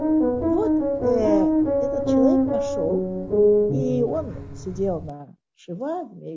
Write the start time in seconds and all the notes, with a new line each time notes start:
0.00 D#4
0.20 B3
0.41 E4
0.60 D#4
0.79 C#4
1.01 B3
1.23 D#4
1.64 C#4
2.06 C4
2.47 C#4
2.87 F#3
3.31 G#3
3.69 C#3